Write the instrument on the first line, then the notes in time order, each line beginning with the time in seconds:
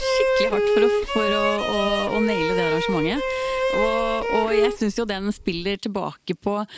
violin
0.00 C5
0.50 G#4
1.07 C#5
1.58 D#5
2.08 A#4
3.15 C5
4.21 A#4
4.48 G#4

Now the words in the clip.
skikkelig hardt for å, for å, å, å naile det arrangementet. Og, og jeg syns jo den spiller tilbake på